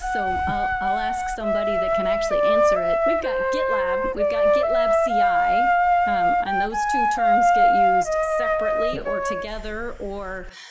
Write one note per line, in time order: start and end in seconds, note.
0.00 1.38 F#5
1.39 2.29 E5
2.29 2.75 D5
2.75 3.21 E5
3.22 4.15 C5
4.17 4.62 D5
4.62 5.08 E5
5.08 6.45 F5
6.45 6.68 G5
6.71 7.17 G#5
7.17 8.04 F5
8.04 8.96 D#5
9.03 9.49 C#5